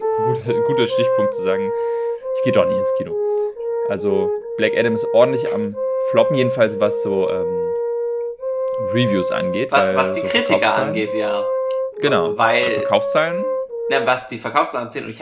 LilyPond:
\new Staff \with { instrumentName = "horn" } { \time 4/4 \tempo 4 = 136 a'4 ais'4 c''4 ais'4~ | ais'4 c''2 gis'4 | ais'4 gis'4 ais'2~ | ais'4 c''2 ais'4~ |
ais'2. c''4~ | c''2 cis''2~ | cis''4 c''2 gis'4 | cis''2 c''4 ais'4 | }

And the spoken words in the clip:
ein guter, ein guter Stichpunkt zu sagen, ich gehe doch nicht ins Kino. Also Black Adam ist ordentlich am Floppen, jedenfalls was so ähm, Reviews angeht. Was, was die so Kritiker angeht, ja. Genau. Weil Verkaufszahlen. Na, was die Verkaufszahlen zählen, und ich